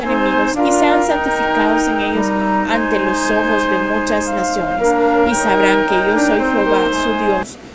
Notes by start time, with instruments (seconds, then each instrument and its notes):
0.00 bassoon C4, clarinet D#4, oboe C5, flute G#5
0.53 bassoon D4, clarinet F4, oboe A#4, flute F5
1.08 clarinet D#4, bassoon D#4, flute G5
2.14 bassoon G3, flute A#5
2.67 bassoon G#3, oboe C5, flute G#5
4.26 flute F5
4.78 bassoon A#3, clarinet D4, oboe A#4
5.30 bassoon D#3, clarinet D#4, flute G5
5.85 bassoon D#4
6.13 bassoon D4
6.38 bassoon C4, oboe C5
6.64 bassoon A#3
6.92 bassoon G#3, flute G#5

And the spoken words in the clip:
enemigos y sean santificados en ellos ante los ojos de muchas naciones, y sabrán que yo soy Jehová su Dios,